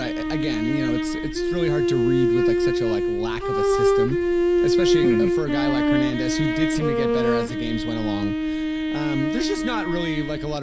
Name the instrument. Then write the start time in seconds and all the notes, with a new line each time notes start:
viola
0.00 D#4
1.35 F4
3.40 G4
4.09 F4
5.46 D4
6.12 D#4
6.79 A#3
7.49 D#4